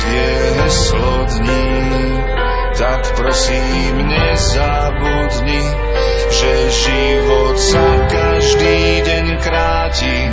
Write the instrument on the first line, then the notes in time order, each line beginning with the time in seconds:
viola
0.00 A#4
1.15 G#4
5.76 A#4
6.91 G#4
7.47 G4
8.06 G#4